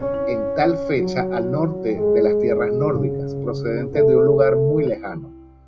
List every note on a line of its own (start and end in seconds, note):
0.00 0.97 C#4
0.97 1.95 F#3
1.95 2.94 G#3
2.94 3.93 C#3
3.93 4.92 A3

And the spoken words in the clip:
en tal fecha al norte de las tierras nórdicas, procedente de un lugar muy lejano.